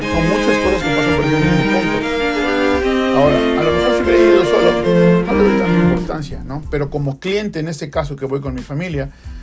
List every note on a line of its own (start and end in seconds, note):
0.00 0.81 G#3
0.00 0.81 D#4
0.00 0.83 C5
0.00 0.79 G#5
0.79 1.22 A#3
0.79 1.20 D4
0.79 2.34 A#4
0.79 1.20 F5
1.20 1.40 D#3
1.20 2.19 D#4
1.20 2.01 G5
1.40 1.60 F3
1.62 1.82 G3
1.83 2.01 G#3
2.01 2.41 A#3
2.01 2.82 F5
2.19 2.80 D4
2.34 2.44 G#4
2.41 2.82 B3
2.41 3.22 G4
2.82 3.62 C4
2.82 3.22 C4
2.82 3.60 D#5
3.22 3.62 A3
3.22 5.43 F4
3.60 4.03 A#3
3.60 4.01 D5
4.04 4.44 F3
4.04 4.42 A3
4.04 4.42 C5
4.42 4.83 A#3
4.42 4.82 D5
4.82 5.25 F3
4.82 5.24 A3
4.82 5.23 C5
5.25 5.64 G3
5.25 5.43 A#3
5.25 6.05 A#4
5.43 5.63 C4
5.43 5.63 E4
5.64 6.04 F3
5.64 6.05 D4
5.64 6.05 F4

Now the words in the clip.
Son muchas cosas que pasan por ese mismo punto. Ahora, a lo mejor si hubiera ido solo, no le doy tanta importancia, ¿no? Pero como cliente, en este caso que voy con mi familia,